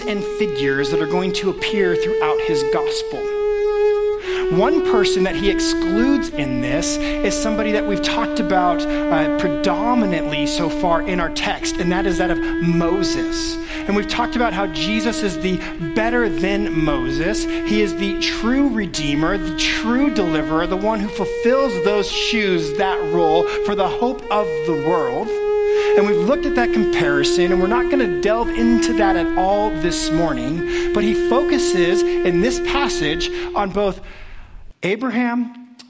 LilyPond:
\new Staff \with { instrumentName = "viola" } { \time 4/4 \tempo 4 = 57 gis'4. a'4. gis'4 | fis'4 e'4 d'2~ | d'2. e'4~ | e'4 dis'2 e'4~ |
e'2 dis'2 | ais'4 gis'2 ais'4 | gis'4 f'2 e'4 | dis'4 f'2. | }